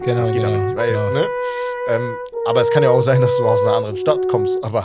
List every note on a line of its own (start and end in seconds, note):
0.00 0.77 F#4
0.77 2.31 B4
2.33 3.07 A#4
3.07 3.84 B4
3.89 4.63 F#4